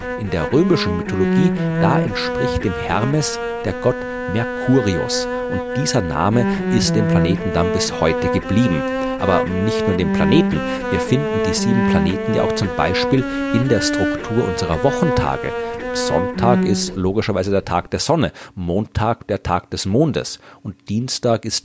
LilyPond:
\new Staff \with { instrumentName = "cello" } { \time 4/4 \tempo 4 = 114 b8 ais16 b16 gis4 fis4 e4 | b4 ais8 gis8 ais4 b4~ | b1 | g8 fis8 e4 a4 b4 |
c'4. b8 a4 g4 | c'8 b8 a4 g4 a4 | b4 cis'4 d'4 ais4 | b4 ais4 b4 fis4 | }